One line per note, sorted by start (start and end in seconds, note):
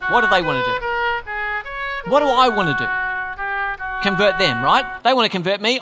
0.01 0.41 F#4
0.41 0.80 B4
0.80 1.21 A#4
1.26 1.64 G#4
1.64 2.03 C#5
2.03 2.44 A#4
2.45 3.36 F#4
3.36 3.77 G4
3.78 5.00 F#4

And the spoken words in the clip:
What do they want to do? What do I want to do? Convert them, right? They want to convert me.